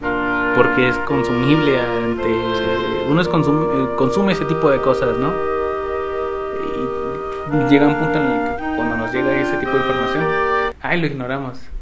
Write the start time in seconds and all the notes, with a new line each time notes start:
0.00 A#2 D4 F4 A#4
1.06 A#3 F4 A#4 D5
2.15 A3 C5
3.20 A#3 A#4 D5
4.27 D#3 G4 D#5
7.47 A#3 D4 F5
8.57 D#4 G5
9.12 D4 F4
9.63 C4 G4 D#5
10.19 A#3 D5